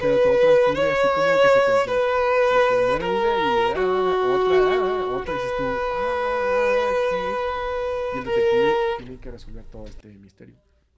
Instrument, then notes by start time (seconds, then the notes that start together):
violin
0.00 B4
0.74 C#5
1.87 B4
3.00 A#4
3.75 F#4
5.26 B4
8.24 A#4